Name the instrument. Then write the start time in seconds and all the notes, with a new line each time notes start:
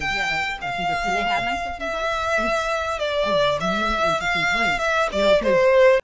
violin
0.00 G5
0.61 F5
1.79 E5
2.98 D5
3.60 E5
4.20 F5
4.78 E5
5.12 D5
5.43 C5